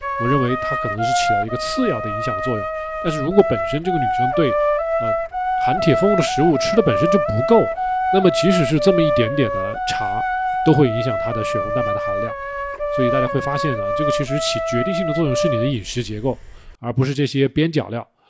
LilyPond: \new Staff \with { instrumentName = "flute" } { \time 4/4 \tempo 4 = 122 cis''4 dis''4 f''4 dis''4~ | dis''2~ dis''8. e''4 fis''16~ | fis''8. d''4 e''4 fis''4 e''16~ | e''8. fis''8 e''8 d''4 e''4 fis''16~ |
fis''8. e''4 d''4 cis''4 fis''16~ | fis''2 e''4 d''4~ | d''4 cis''4 d''4 cis''4 | d''4 e''2 d''4 | }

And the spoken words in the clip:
我认为它可能是起到一个次要的影响的作用，但是如果本身这个女生对呃含铁丰富的食物吃的本身就不够，那么即使是这么一点点的茶，都会影响她的血红蛋白的含量。所以大家会发现呢，这个其实起决定性的作用是你的饮食结构，而不是这些边角料，